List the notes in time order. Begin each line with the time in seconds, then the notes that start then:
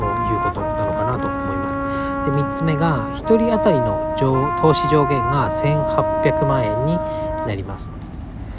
0.00 F4
0.59 D#4
1.13 C#4
3.23 D#4
4.32 F4
5.37 D#4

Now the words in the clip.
いうことなのかなと思います。で3つ目が1人当たりの投資上限が1800万円に なります。